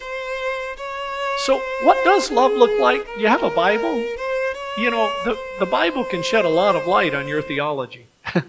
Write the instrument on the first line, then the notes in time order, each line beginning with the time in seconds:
violin
0.00 C5
0.77 C#5
1.51 C5
2.29 G#4
3.06 A#4
4.16 C5
4.54 C#5
5.32 C5